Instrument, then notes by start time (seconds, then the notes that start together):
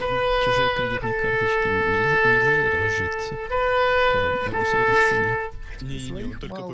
oboe
0.00 B4
1.02 A4
3.50 B4
4.52 A4